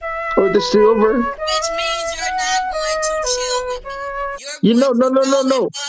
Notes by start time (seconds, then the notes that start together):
0.01 E5
0.55 B4
1.08 C#5
1.38 D#5
1.61 E5
2.19 F#5
2.72 D#5
3.23 B4
3.83 C#5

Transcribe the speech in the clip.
or the silver. Which means you're not going to chill with me. You're you know, no, no, no, no.